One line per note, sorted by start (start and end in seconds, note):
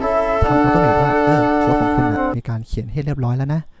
0.00 0.43 C#4
0.00 0.42 E4
0.00 2.34 A4
0.00 0.42 E5
0.42 2.14 D4
0.42 2.34 D4
0.42 2.34 F#5
2.14 2.34 C4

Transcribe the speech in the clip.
ทำออโตเมตว่าเออโค้ดของคุณอะมีการเขียนให้เรียบร้อยแล้วนะ